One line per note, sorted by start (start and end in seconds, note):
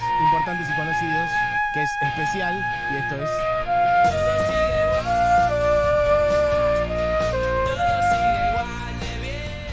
0.00 0.45 A#5
0.45 3.18 G#5
3.18 3.64 D#5
3.65 4.10 F5
4.10 5.02 D#5
5.04 5.49 F5
5.49 6.86 D5
6.86 7.32 D#5
7.32 7.76 C5
7.76 8.68 F5